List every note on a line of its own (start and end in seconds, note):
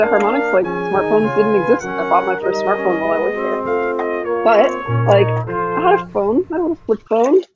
0.00 0.61 A#3
0.00 0.61 D4
0.00 0.61 A#4
0.00 0.62 F5
0.61 0.92 F3
0.61 0.92 C#4
0.61 1.21 G#4
0.61 1.80 G#5
0.92 1.20 D#3
0.92 1.22 D#4
1.20 1.81 C#3
1.20 1.83 F4
1.20 1.51 C#5
1.51 1.80 B4
1.80 2.41 F#3
1.80 2.40 C#4
1.80 3.02 A#4
1.80 2.40 F#5
2.40 3.02 G3
2.40 2.71 D#4
2.40 3.64 D#5
2.76 3.03 C#4
3.03 3.63 G#3
3.03 3.34 B3
3.03 3.33 G#4
3.33 4.25 C4
3.33 3.63 F#4
3.64 4.23 A3
3.64 4.84 F4
3.64 3.96 F5
3.97 4.24 D#5
4.23 4.84 A#3
4.23 4.54 A#3
4.23 5.45 C#5
4.54 4.84 C4
4.84 5.47 A#2
4.84 5.16 C#4
4.84 5.44 A#4
5.16 5.46 D#4
5.44 6.07 F3
5.44 6.07 F4
5.44 6.04 A4
5.44 6.07 C5